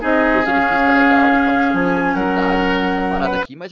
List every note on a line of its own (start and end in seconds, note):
0.00 0.45 C4
0.00 0.43 D#4
0.00 2.15 G#4
0.00 0.45 D#5
0.45 1.73 C#4
0.45 3.46 C#4
0.45 1.75 F5
1.73 2.14 F3
1.73 2.14 G#5
2.14 3.44 F#3
2.14 3.23 A#4
2.14 3.44 F#5
3.24 3.45 B4